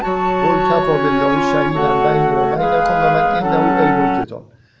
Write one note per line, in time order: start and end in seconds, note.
0.00 0.88 F#3
0.00 1.28 F#4
0.00 2.57 C#5
0.00 0.85 A5
0.88 1.73 C#4
0.88 1.73 G#5
1.32 1.73 F4
1.73 2.57 A3
1.73 2.57 F#4
1.73 2.56 F#5
2.56 3.38 G#3
2.56 3.42 G#4
2.56 3.42 B4
2.56 3.40 F5
3.38 4.23 F#3
3.38 4.24 C#4
3.38 4.24 A4
3.38 4.24 F#5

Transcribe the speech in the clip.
قل کفا بالله شهیدا بینی و بینکم و من عنده علم الکتاب.